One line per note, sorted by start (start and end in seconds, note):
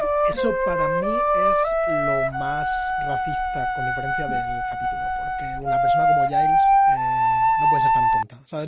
0.00 0.33 D5
0.36 1.02 C5
1.02 1.63 D5
1.63 2.29 E5
2.31 5.61 F#5
5.63 6.29 F5
6.30 6.95 G5
6.95 8.23 A5